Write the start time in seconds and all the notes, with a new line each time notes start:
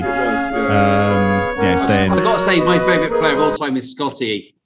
0.00 C#3 C#4 G#4 F5
0.50 C#4 G#4 C#5
1.07 B3
1.54 A#3 C#4 F#5
1.81 G#3
2.05 F#3 F#4 A#4 C#5
2.55 B3 B4 D#5
3.08 A#3 D#4 G#4 B4
3.34 G#3